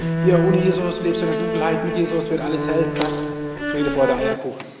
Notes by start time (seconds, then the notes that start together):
0.00 E3
0.78 A3
2.37 D3
3.58 D4
3.79 C#4
3.98 B3
4.19 A3